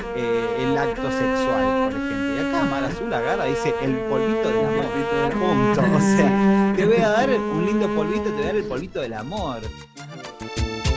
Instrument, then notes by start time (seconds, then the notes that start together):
cello
0.00 A#3
0.96 C4
1.91 C#4
2.92 A#3
3.86 A3
4.83 A#3
5.32 G#3
5.77 G3
6.77 G#3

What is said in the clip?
eh, el acto sexual, por ejemplo. Y acá Mar. Azul agarra dice el polvito del El amor. polvito del amor. Punto. O sea, Sí. te voy a dar un lindo polvito, te voy a dar el polvito del amor.